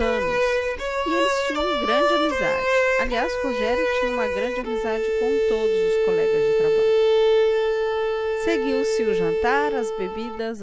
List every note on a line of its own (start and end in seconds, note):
0.00 0.76 B4
0.79 1.55 C#5
1.55 2.30 D5
2.30 3.07 C5
3.10 4.64 B4
4.64 10.39 A4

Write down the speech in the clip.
anos, e eles tinham grande amizade. Aliás, Rogério tinha uma grande amizade com todos os colegas de trabalho. Seguiu-se o jantar, as bebidas,